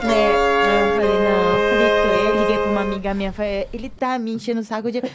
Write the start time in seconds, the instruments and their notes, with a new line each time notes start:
0.00 bassoon C#3, horn G#4, violin F5
0.06 oboe C#5
1.01 bassoon G#3, oboe C5, violin D#5